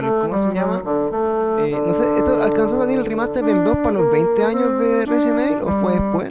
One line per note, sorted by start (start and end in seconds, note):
0.00 0.28 A3
0.30 0.54 G3
0.54 0.82 F#3
0.84 1.10 D3
1.10 1.67 A3
1.70 3.39 D3
3.39 3.95 D4
3.96 4.51 A#3
4.51 5.05 C4
5.05 5.62 D4
5.65 6.22 G3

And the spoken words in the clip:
¿cómo se llama? Eh, no sé, ¿esto alcanzó a salir el remaster del 2 para los 20 años de Resident Evil o fue después?